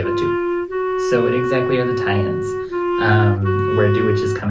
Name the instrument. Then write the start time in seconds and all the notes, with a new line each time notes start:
clarinet
0.00 F4
0.67 F#4
2.69 F4
3.42 F#4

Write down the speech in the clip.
of it too. So, what exactly are the tie-ins? Um, where do witches come